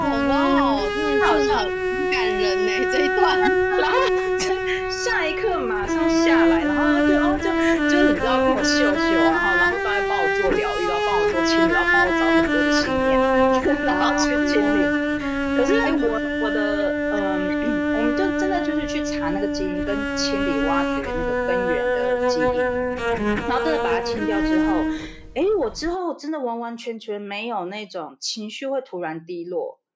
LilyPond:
\new Staff \with { instrumentName = "cello" } { \time 4/4 \tempo 4 = 77 cis'4 gis'4 fis'2~ | fis'2.~ fis'8 e'8~ | e'8 d'4 e'8 d'8 c'8 d'8 e'8 | f'8 g'4 gis'4 e'8 f'8 e'8 |
d'8 c'4 d'2 cis'8~ | cis'8 d'2.~ d'8~ | d'4. cis'4. b4~ | b4. ais16 gis16 ais4 dis'4 | }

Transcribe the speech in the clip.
哇，真的是很感人呢这一段。然后下一刻马上下来，然后就哦就就是你知道跟我秀秀啊，然后然后刚才帮我做疗愈，然后帮我做清理，然后帮我找很多的信念，然后去清理。可是我我的嗯，我们就真的就是去查那个基因，跟清理挖掘那个根源的基因，然后真的把它清掉之后，哎，我之后真的完完全全没有那种情绪会突然低落，